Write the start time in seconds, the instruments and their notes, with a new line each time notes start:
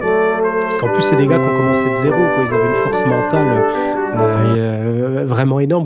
0.00 tuba F#3, trombone A3, horn A4, trumpet D5
0.43 trumpet C5
0.83 tuba G3, trombone D4, horn G4, trumpet B4
1.24 tuba C3, trombone C4
1.30 trumpet E5
1.65 tuba C4
2.05 tuba B3, trombone D4, trumpet D5
2.48 tuba A3, trombone E4, horn A4, trumpet C5
2.71 tuba G3
2.91 tuba F#3, trombone D4, trumpet D5
3.10 trumpet C5
3.32 tuba G3, horn G4, trumpet B4
3.53 tuba A3, trumpet A4
3.73 tuba B3, horn D4, trumpet G4
3.93 tuba G3, trumpet F#4
4.13 trombone A3, tuba A3, trumpet E4
4.34 tuba A2, trombone G3, horn C#4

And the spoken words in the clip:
Parce qu'en plus, c'est des gars qui ont commencé de zéro, quoi. Ils avaient une force mentale euh, euh, vraiment énorme.